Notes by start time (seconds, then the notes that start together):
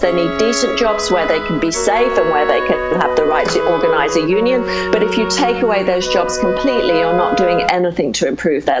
0.00 C#4 G#4 C#5 E5
0.85 G#3 B4
1.72 A#3 F#4 C#5
2.56 B3 D#5
3.00 B4
3.44 E3 G#4 C#5
4.27 F#3 F#4 A#4
5.99 B3 B4 D#5
6.85 G#3 G#4 F5